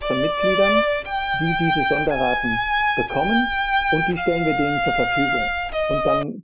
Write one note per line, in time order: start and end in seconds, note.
0.00 1.04 D5
1.05 2.08 G5
2.09 3.08 G#5
3.08 4.11 G5
4.16 5.71 F5
5.72 6.23 D#5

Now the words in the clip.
von Mitgliedern, die diese Sonderraten bekommen und die stellen wir denen zur Verfügung. Und dann